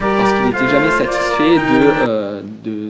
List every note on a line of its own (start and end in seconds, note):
0.00 0.51 G3
0.00 0.51 G4
0.00 0.53 A#4
0.00 0.51 D5
0.51 1.04 A3
0.51 1.55 F4
0.51 1.30 C5
0.51 1.04 F5
1.04 1.55 A#3
1.04 1.56 D5
1.30 2.06 A#4
1.55 2.06 D#3
1.55 1.82 D#4
1.55 2.06 G5
1.84 2.06 D4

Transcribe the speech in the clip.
parce qu'il n'était jamais satisfait de, euh,